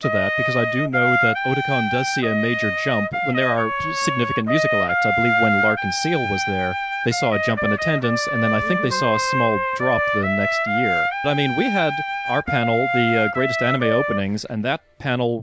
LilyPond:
\new Staff \with { instrumentName = "trumpet" } { \time 4/4 \tempo 4 = 135 dis''2 f''4 g''4~ | g''4 dis''2 f''8 dis''8 | cis''2 dis''4 f''4~ | f''4 g''2. |
f''8 dis''8 d''8 dis''8 d''2 | c''2 d''4 e''4 | f''4 g''2. | f''2 e''4 d''4 | }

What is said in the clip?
to that because I do know that Otakon does see a major jump when there are significant musical acts. I believe when L'Arc-en-Ciel was there, they saw a jump in attendance, and then I think they saw a small drop the next year. But I mean, we had our panel, the uh, greatest anime openings, and that panel